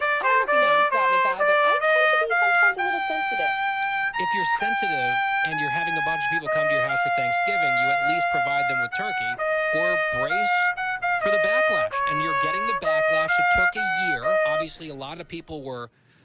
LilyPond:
\new Staff \with { instrumentName = "trumpet" } { \time 4/4 \tempo 4 = 131 d''8 c''8 d''4 c''4 d''4 | dis''4 f''4 g''2~ | g''4 ais''4 g''2 | gis''2 dis''4 f''4~ |
f''2.~ f''8 fis''8~ | fis''8 dis''2 f''4 fis''8 | f''8 dis''4. cis''2 | dis''4 f''4 fis''4 dis''4 | }